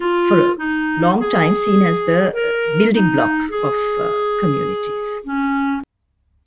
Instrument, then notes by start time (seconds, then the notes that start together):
clarinet
0.00 F4
0.56 D#4
1.18 G#4
2.32 A#4
2.92 D#4
3.48 G#4
5.23 C#4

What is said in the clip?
for a long time seen as the uh, building block of communities.